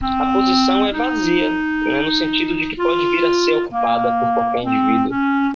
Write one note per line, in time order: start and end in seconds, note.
0.01 0.90 C4
0.90 2.75 D#4
2.77 3.69 F4
3.70 4.62 A#3
4.62 5.08 C4
5.08 5.54 C#4